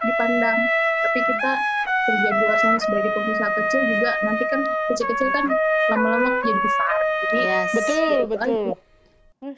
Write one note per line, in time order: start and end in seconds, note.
0.00 1.39 E5
1.39 1.86 G#5
1.86 2.31 F#5
2.31 2.78 E5
2.80 5.00 D#5
5.00 5.47 C#5
5.48 5.95 D#5
5.95 6.42 B4
6.42 6.88 C#5
6.88 8.29 D#5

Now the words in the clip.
dipandang tapi kita kerja di luar sana sebagai pengusaha kecil juga nanti kan kecil-kecil kan lama-lama jadi besar jadi Yes. Betul, Gitu betul. Eh,